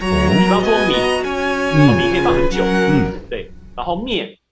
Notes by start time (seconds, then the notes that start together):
0.00 F#3 F#4 C#5 A#5
0.30 A#4
0.59 B3 D#5 G#5
0.92 A#5
1.23 C#4 C#5 G#5
1.87 C#3 F4
2.22 B4
2.50 F#3 C#4 A#4 F#5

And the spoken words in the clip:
哦，比方说米，嗯，米可以放很久。嗯，对，然后面，